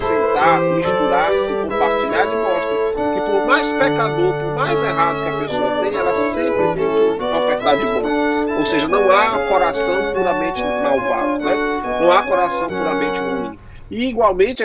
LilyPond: <<
  \new Staff \with { instrumentName = "violin" } { \time 4/4 \tempo 4 = 142 c''2 d''2 | e''4 cis''2 fis''4~ | fis''2. e''4~ | e''4 d''4 cis''4 b'4 |
a'4 d''4 e''4 fis''4 | a''4 gis''4 f''4 fis''4 | a''4 gis''2 fis''4 | gis''2 fis''2 | }
  \new Staff \with { instrumentName = "horn" } { \time 4/4 a'8 b'8 c''2 b'8 a'8 | b'4 a'2.~ | a'1~ | a'8 gis'8 fis'8 gis'8 a'4 gis'4 |
e'4 b'4 a'2~ | a'4 d''4 cis''2~ | cis''4 d''4 cis''4 a'4 | dis''4 cis''8 b'8 ais'2 | }
  \new Staff \with { instrumentName = "trombone" } { \time 4/4 e'4 g'4 a'4 g'4 | e'2. d'4~ | d'2. cis'4~ | cis'4 d'4 e'4. d'8 |
cis'4 fis'4 e'4 d'4 | e'4 fis'4 gis'4 cis'4 | fis'2 f'4 fis'4~ | fis'4 f'4 cis'2 | }
  \new Staff \with { instrumentName = "tuba" } { \time 4/4 a4 e4 fis4 g4 | gis4 a2 d'4~ | d'4 d2 a4~ | a4 b4 cis'8 d'8 e'8 e8 |
a4 b4 cis'4 d'4~ | d'8 cis'8 b4 cis'4 a8 gis8 | fis4 b4 cis'8 d'4. | b4 cis'4 fis2 | }
>>